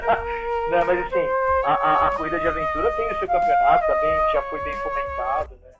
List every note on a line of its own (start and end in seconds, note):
0.00 1.10 A#4
1.11 1.62 C5
1.62 2.16 C#5
2.17 3.26 D#5
3.27 3.81 F5
3.81 4.33 D#5
4.33 5.42 C#5